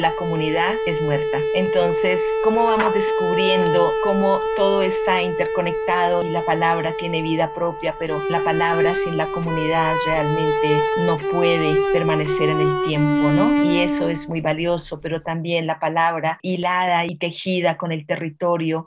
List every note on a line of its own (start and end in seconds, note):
0.00 8.06 A4
8.06 9.44 G4
9.47 10.15 B4
10.15 11.18 A4
11.21 12.25 G4
12.26 12.92 F#4
12.92 14.30 D4